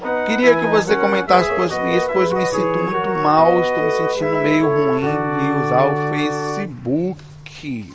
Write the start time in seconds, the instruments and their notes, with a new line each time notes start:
0.00 tuba B3, trombone D#4, horn B4, trumpet F#5
0.42 tuba E3, trombone E4, trumpet G#5
0.65 trombone D#4
0.85 tuba F#3, trombone C#4, horn A#4, trumpet F#5
1.26 tuba G#3, trombone G#4, horn B4, trumpet E5
1.48 tuba A#3, horn C#5
1.69 tuba B3, trombone F#4, horn B4, trumpet D#5
1.90 tuba A#3
2.08 trombone E4, trumpet E5
2.14 tuba G#3
2.30 tuba F#3, trombone F#4, trumpet D#5
2.51 tuba E3, trombone G#4, trumpet C#5
2.91 tuba F#3, trombone F#4, horn A#4
3.35 tuba B3, horn B4, trumpet D#5
3.78 tuba A3
4.16 tuba G#3, trombone E4, trumpet E5
4.59 tuba A3, horn A4, trumpet C#5
5.01 tuba D3, trombone F#4, trumpet D5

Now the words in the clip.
Queria que você comentasse isso, pois me sinto muito mal, estou me sentindo meio ruim de usar o Facebook.